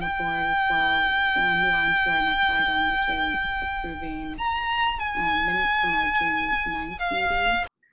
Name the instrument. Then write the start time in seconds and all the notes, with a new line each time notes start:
violin
0.00 G5
4.38 A#5
4.99 G#5
6.98 F5